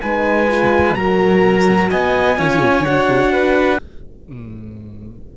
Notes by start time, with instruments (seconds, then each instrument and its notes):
0.00 cello G#3, horn D#4, violin B4, trumpet G#5
0.47 horn F4
0.94 cello F#3, horn F#4, violin A#4, trumpet A#5
1.90 cello B3, violin D#5, trumpet G#5
2.36 cello C#4, horn F4, violin C#5
2.84 cello D4, horn F#4, trumpet F#5
3.32 violin B4